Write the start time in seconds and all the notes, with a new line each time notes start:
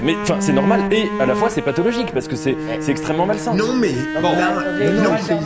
0.00 G#3
0.30 G3
0.91 G#3
1.52 A#3
2.12 D#3
3.94 D#4
4.54 D4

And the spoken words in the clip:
Mais enfin, c'est normal et à la fois c'est pathologique parce que c'est extrêmement malsain. Non, mais bon, là, non,